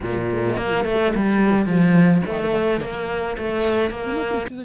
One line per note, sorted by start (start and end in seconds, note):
0.02 0.57 A#2
0.57 0.85 A#3
0.85 1.13 A3
1.14 1.65 G3
1.65 2.21 F3
2.26 2.80 A3
2.80 3.36 A#3
3.37 3.90 A3
3.90 4.46 A#3